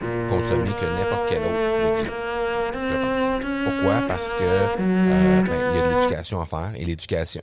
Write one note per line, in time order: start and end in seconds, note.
0.01 0.67 A#2
0.67 1.35 A#3
1.35 2.03 A3
2.08 2.73 A#3
2.73 3.41 C4
3.42 4.10 C#4
4.11 4.77 A#3
4.77 5.45 F#3
5.46 6.12 B3